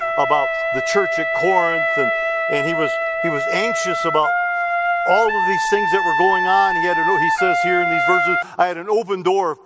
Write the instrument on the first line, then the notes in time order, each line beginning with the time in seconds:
trumpet
0.00 E5
4.22 F5
5.27 A5
7.38 F5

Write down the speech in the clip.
about the church at Corinth. And, and he was, he was anxious about all of these things that were going on. He had an, he says here in these verses, I had an open door of